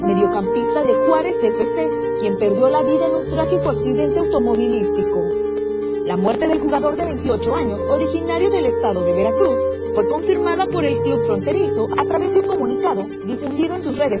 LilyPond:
\new Staff \with { instrumentName = "horn" } { \time 4/4 \tempo 4 = 147 f'4 ais'4 c''4 ais'4~ | ais'2 c''2 | cis''4 gis'2.~ | gis'1~ |
gis'2 ais'4 c''4 | ais'2 c''2 | ais'4 gis'4 ais'2 | gis'4 g'2. | }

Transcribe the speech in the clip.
mediocampista de Juárez FC, quien perdió la vida en un trágico accidente automovilístico. La muerte del jugador de 28 años, originario del estado de Veracruz, fue confirmada por el club fronterizo a través de un comunicado difundido en sus redes